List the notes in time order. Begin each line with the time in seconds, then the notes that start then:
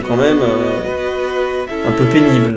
0.00 B3 F#4 D#5
0.82 F#4 B4
1.66 C#4 E4 A4 E5